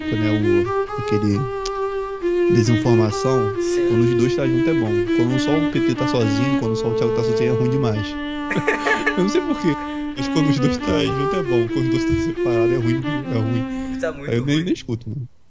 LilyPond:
\new Staff \with { instrumentName = "viola" } { \time 4/4 \tempo 4 = 136 dis'4 f'8 g'8 gis'4 g'4~ | g'4 f'4 dis'8 f'8 g'4 | f'2 e'4 f'8 e'8 | d'4 e'8 d'8 cis'4 a4~ |
a2 d'2~ | d'2. cis'4 | b8 d'8 g'4 f'8 e'4. | f'4 e'8 d'8 c'2 | }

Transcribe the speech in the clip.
quando é o. aquele. Desinformação. Sim. Quando os dois tá junto é bom. Quando só o PT tá sozinho, quando só o Thiago tá sozinho é ruim demais. eu não sei porquê. Mas quando os dois tá junto é bom. Quando os dois tá separados é ruim. É ruim. Tá muito Aí eu nem, ruim. nem escuto, mano.